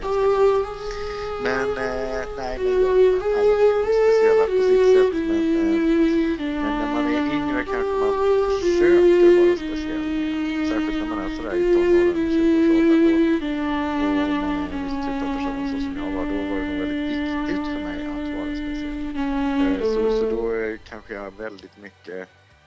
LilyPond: \new Staff \with { instrumentName = "viola" } { \time 4/4 \tempo 4 = 94 g'4 gis'2. | fis'4 gis'4 a'4 fis'4 | e'2 d'2 | g'4. f'4. dis'4~ |
dis'2 f'4 e'4~ | e'4 d'2 cis'4~ | cis'4 d'2.~ | d'2 cis'4 a4 | }